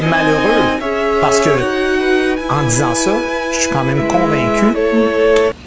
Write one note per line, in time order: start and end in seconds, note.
0.00 0.79 C4
0.00 0.81 D#4
0.00 0.79 D#5
0.00 0.80 G#5
0.79 1.58 C#4
0.79 1.58 G#4
0.79 1.98 C#5
0.79 1.57 E5
1.57 2.38 D#4
1.57 2.37 F#4
1.57 2.36 F#5
1.99 4.74 B4
2.36 3.96 E4
2.36 5.52 E4
2.36 3.94 G#5
3.96 4.73 G#3
3.96 4.74 E5
4.73 5.52 A3
4.73 5.52 A4
4.73 5.52 C#5